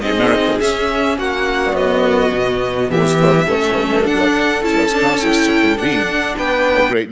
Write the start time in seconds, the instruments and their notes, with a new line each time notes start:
0.00 cello C4, viola D#4, violin G#4 D#5
0.60 viola C#4, cello C#4, violin E5
1.17 cello A#3, violin F#4 F#5
1.72 cello B3, viola B3, violin D#5
2.31 cello B2
2.90 cello E3, violin G4 E5
3.46 cello A3, viola C#4, violin A4
4.02 viola D4, cello D4, violin F#5
4.62 cello C#4, viola E4, violin A5
4.91 viola D4
5.20 viola E4, violin G5
5.77 viola D4, cello D4, violin F#5
6.37 cello B3, violin B4 G5